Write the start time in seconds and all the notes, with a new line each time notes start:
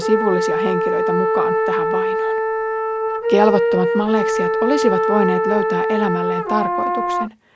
0.00 A4
3.21 A#4
4.07 A4
6.46 F4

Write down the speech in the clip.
sivullisia henkilöitä mukaan tähän vainoon. Kelvottomat maleksijat olisivat voineet löytää elämälleen tarkoituksen,